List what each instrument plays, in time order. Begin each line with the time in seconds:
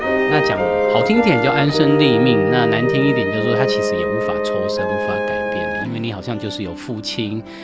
0.00 tuba C4, trombone D#4, horn G4, trumpet D#5
0.29 tuba A#3
0.56 tuba G#3, horn C5, trumpet F5
1.12 tuba A#3, trombone D4, horn A#4
1.40 horn F4
1.68 tuba D#3, trombone A#3, horn G4, trumpet D#5
2.80 tuba G3, trombone D#4, horn A#4
3.35 tuba G#3, horn C5
4.76 trumpet G#5